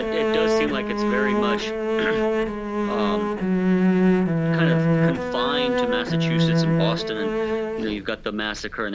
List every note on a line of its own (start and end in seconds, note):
0.00 0.67 A3
0.70 1.60 G#3
1.60 2.46 A3
2.46 3.36 G#3
3.40 4.26 F#3
4.26 5.15 E3
5.15 6.05 B3
6.09 6.97 E3
6.97 7.87 A3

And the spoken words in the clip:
it- it does seem like it's very much um, kind of confined to Massachusetts and Boston, and you know you've got the massacre, and